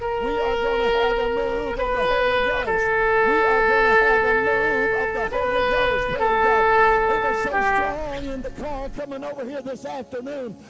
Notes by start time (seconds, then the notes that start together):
0.00 A#4
1.78 B4
2.66 A4
5.31 B4
6.19 A4
7.51 G4